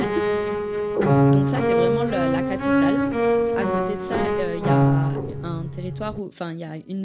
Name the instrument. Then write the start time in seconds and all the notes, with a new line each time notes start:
double bass
0.00 G#3
1.04 C#3
1.58 A#3
2.09 C4
2.59 C#4
3.11 A#3
3.61 F#3
4.15 G#3
4.64 C#3